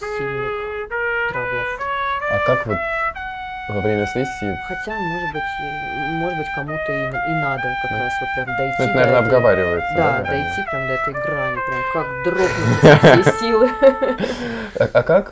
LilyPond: \new Staff \with { instrumentName = "trumpet" } { \time 4/4 \tempo 4 = 135 gis'2 ais'4 b'4 | cis''4 d''4 e''4 fis''4~ | fis''2. a''4 | g''2. dis''4 |
f''4 g''2 f''4~ | f''4 dis''4 f''4 g''4 | e''4 d''4 c''4 b'4~ | b'4 a'2. | }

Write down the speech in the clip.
сильных траблов. А как вот во время сессии. Хотя, может быть, может быть, кому-то и, и надо как да. раз вот прям дойти. Ну, это, наверное, этой, обговаривается. Да, да дойти прям до этой грани, прям как дропнуть со всей силы. А, а как